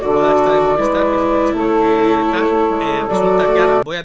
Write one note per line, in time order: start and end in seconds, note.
0.00 0.78 D3
0.00 0.77 F#4
0.00 0.78 A4
0.00 1.54 D5
0.77 1.53 G#3
0.77 3.08 E4
0.77 1.53 B4
1.53 2.68 A3
1.53 3.83 A4
1.53 3.09 C#5
2.69 3.07 G#3
3.09 3.46 F#3
3.09 3.83 F#4
3.09 3.83 D5
3.46 3.83 A3